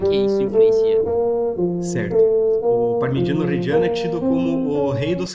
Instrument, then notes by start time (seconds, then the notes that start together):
tuba
0.00 G3
0.52 A3
1.05 A#3
1.56 F3
2.11 A3
2.62 A#3
3.16 F3
3.70 A#3
4.20 C4
4.73 C#4